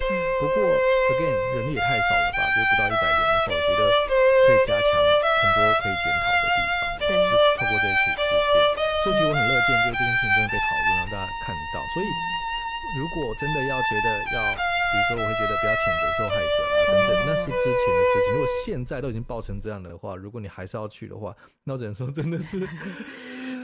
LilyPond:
\new Staff \with { instrumentName = "violin" } { \time 4/4 \tempo 4 = 103 c''2. f''4 | g''4 e''4 d''4 c''4 | d''4 e''4 f''2 | d''4 g''4 d''4 dis''4 |
f''4 g''4 a''4 ais''4~ | ais''2. a''4~ | a''8 g''8 f''4 e''2 | d''2 b'2 | }